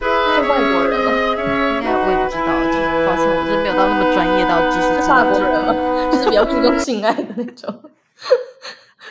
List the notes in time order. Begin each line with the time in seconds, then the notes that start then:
0.00 E4 G#4 B4 E5
0.25 D#4
0.42 C#4 C#5
0.91 C4 D#5
1.36 C#4 C#5 E5
1.82 D#4 F#4 B4 F#5
2.30 E4 G#5
2.72 E3
3.66 B3 D#4 F#5
6.42 C#4 E4 E5
6.64 A#4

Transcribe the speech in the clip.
是外国人吗？应该我也不知道，就是抱歉，我真的没有到那么专业到知识是法国人吗？就是比较注重性爱的那种。